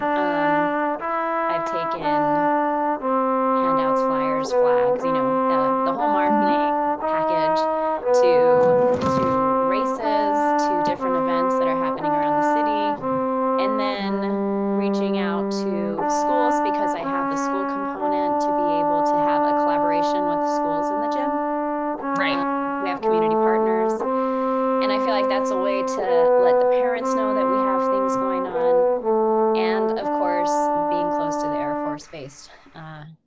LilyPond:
\new Staff \with { instrumentName = "trombone" } { \time 4/4 \tempo 4 = 60 d'4 e'4 d'4 c'4~ | c'8 b8 c'4 d'4 dis'4 | b4 c'4 d'4 c'4 | d'4 c'4 g2 |
d'4 cis'4 d'2~ | d'2 cis'4 a4 | c'2 b4 c'4~ | c'8 b8 a4 d'2 | }